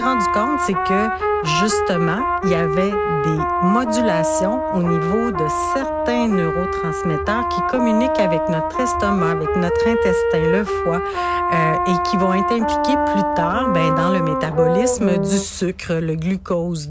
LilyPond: \new Staff \with { instrumentName = "trombone" } { \time 4/4 \tempo 4 = 124 f'4. fis'4 gis'8 f'8 gis'8 | g'8 f'8 g'4 gis'4 f'4 | dis'2 g'4 f'4 | dis'4 g'2 f'4 |
dis'2 f'4 g'8 gis'8 | ais'2 g'4 f'4~ | f'2 d'2 | c'2 b4 g4 | }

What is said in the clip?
rendu compte, c'est que justement, il y avait des modulations au niveau de certains neurotransmetteurs qui communiquent avec notre estomac, avec notre intestin, le foie, euh, et qui vont être impliqués plus tard, ben dans le métabolisme du sucre, le glucose.